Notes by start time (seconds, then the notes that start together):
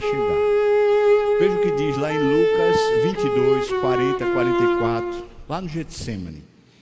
0.00 G#4
2.07 A4
3.15 G#4
3.69 F#4
4.20 F4